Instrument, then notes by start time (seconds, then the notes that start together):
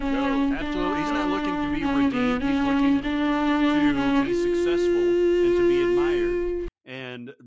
viola
0.00 C#4
0.60 D4
1.81 C#4
2.12 B3
2.40 C#4
3.03 D4
3.94 C#4
4.25 F4